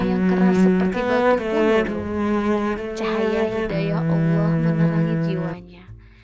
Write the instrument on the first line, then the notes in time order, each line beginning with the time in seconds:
cello
0.00 F#3
0.93 B3
1.38 A3
1.87 G#3
2.77 A3
3.70 E3